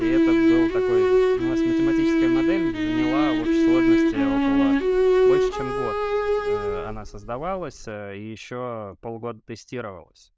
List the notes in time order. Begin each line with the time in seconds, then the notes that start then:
0.00 E4
0.69 F#4
1.39 E4
2.74 D#4
3.44 E4
4.14 C#4
4.80 F#4
5.51 G#4